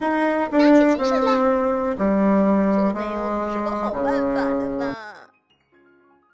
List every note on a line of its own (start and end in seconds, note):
0.00 0.49 D#4
0.51 0.98 D4
0.98 1.96 C4
1.98 2.93 G3
2.93 3.91 G#3
3.92 4.90 C#3